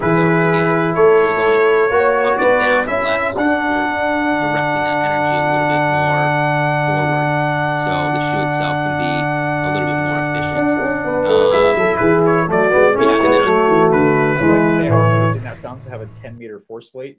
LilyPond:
<<
  \new Staff \with { instrumentName = "trumpet" } { \time 4/4 \tempo 4 = 125 b'2 cis''2~ | cis''4 d''4 e''4 fis''4~ | fis''1~ | fis''1~ |
fis''1~ | fis''1 | e''4 b'8 cis''8 d''4 cis''4~ | cis''4 b'2 cis''4 | }
  \new Staff \with { instrumentName = "horn" } { \time 4/4 gis'2 a'2 | cis''4 b'4 a'2~ | a'1~ | a'1~ |
a'1~ | a'2. b'4~ | b'8 a'8 gis'4 fis'4 e'4 | fis'2 e'2 | }
  \new Staff \with { instrumentName = "trombone" } { \time 4/4 e'1 | fis'2 e'4 d'4~ | d'1~ | d'1~ |
d'1~ | d'1 | e'2 a8 b8 cis'8 b8 | a2 gis4 e4 | }
  \new Staff \with { instrumentName = "tuba" } { \time 4/4 e2 a2 | ais4 b4 cis'4 d'4~ | d'4 d2.~ | d1~ |
d1~ | d2 d'8 cis'8 b8 a8 | gis8 fis8 e4 fis8 gis8 a8 gis8 | fis8 e8 d4 e4 a,4 | }
>>